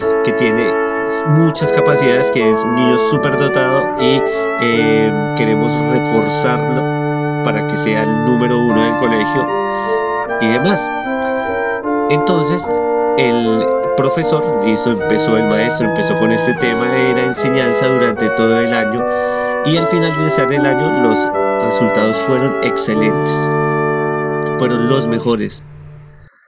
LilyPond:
<<
  \new Staff \with { instrumentName = "trumpet" } { \time 4/4 \tempo 4 = 76 a'2 b'4 cis''4 | d''4 e''4 fis''2~ | fis''2 a''2 | ais''4 g''2 f''4~ |
f''2. fis''4 | gis''4 fis''4 e''4 fis''4 | d''4 e''4 fis''4 e''4~ | e''4 d''2. | }
  \new Staff \with { instrumentName = "horn" } { \time 4/4 e'1 | fis'4 g'8 a'2~ a'8~ | a'2. d''4~ | d''2 c''8 ais'8 a'4 |
ais'4 c''4 ais'2 | b'4 ais'4 b'4 cis''4 | b'4 a'8 g'8 fis'4 b'4 | a'8 g'8 fis'2. | }
  \new Staff \with { instrumentName = "trombone" } { \time 4/4 cis'2 b4 a4~ | a8 d'4 cis'8 d'2~ | d'2. f'4~ | f'4 e'8 d'8 e'4 f'4 |
d'4 c'8 f'8 d'4 dis'4~ | dis'4 cis'4 gis'4 fis'4~ | fis'4 e'4 d'2 | cis'4 a2. | }
  \new Staff \with { instrumentName = "tuba" } { \time 4/4 a2 gis4 a4 | fis4 a4 d2~ | d2. d'4 | g8 a8 ais4 c'8 cis'8 d'4 |
ais4 a4 ais4 dis4 | e4 fis4 gis4 ais4 | b4 cis'4 d'4 g4 | a4 d2. | }
>>